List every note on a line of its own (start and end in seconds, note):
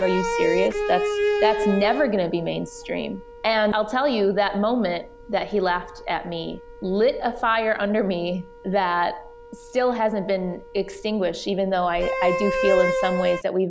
0.00 0.71 A#4
0.72 2.10 G#4
2.10 11.98 A#4
12.01 13.41 C5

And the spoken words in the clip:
Are you serious? That's, that's never going to be mainstream. And I'll tell you that moment that he laughed at me lit a fire under me that still hasn't been extinguished, even though I, I do feel in some ways that we've